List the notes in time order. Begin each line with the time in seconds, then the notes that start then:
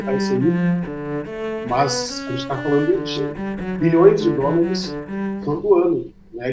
0.00 G3
0.40 F3
0.86 D3
1.25 A3
1.71 B3
2.09 C#4
2.54 D4
2.93 D3
3.37 G3
3.60 F#3
3.79 E3
4.19 D3
4.43 E3
4.62 F#3
4.85 D3
5.07 G3